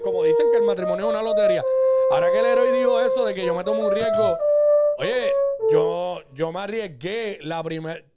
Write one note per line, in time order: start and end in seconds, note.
0.00 0.78 A#4
0.78 0.98 D#5
1.00 1.20 D5
1.23 1.60 D#5
1.60 3.39 C5
3.39 3.59 B4
3.63 3.81 C#5
3.81 4.00 D5
4.00 4.39 E5
4.39 4.99 D5
5.01 5.11 C#5
5.12 5.19 B4
5.19 5.59 C#5
5.59 5.99 A4